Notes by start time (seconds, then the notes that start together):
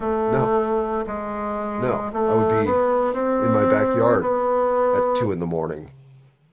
0.00 A3
1.06 G#3
2.12 A3
2.65 B3
3.13 C4
4.21 B3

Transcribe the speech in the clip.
No. No. I would be in my backyard at two in the morning